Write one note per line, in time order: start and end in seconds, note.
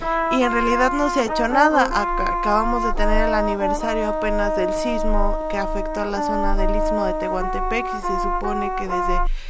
0.01 0.41 E4
0.41 1.25 F4
1.28 1.49 D#4
1.50 1.71 D4
1.71 1.90 C4
1.90 2.95 F4
2.96 3.59 D#4
3.59 3.79 D4
3.79 6.11 D#4
6.15 6.56 D4
6.56 7.40 D#4
7.40 8.02 F#4
8.02 8.43 F4
8.43 8.85 F#4
8.89 9.27 F4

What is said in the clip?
y en realidad no se ha hecho nada. acabamos de tener el aniversario apenas del sismo que afectó a la zona del istmo de Tehuantepec y se supone que desde